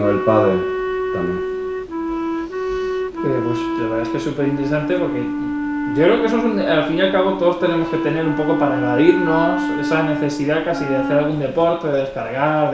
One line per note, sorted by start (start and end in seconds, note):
0.00 1.86 F#4
1.86 2.48 E4
2.48 3.10 F#4
3.12 4.33 E4
4.33 7.56 D4
7.56 8.18 E4
8.20 10.67 D4
10.68 11.30 C#4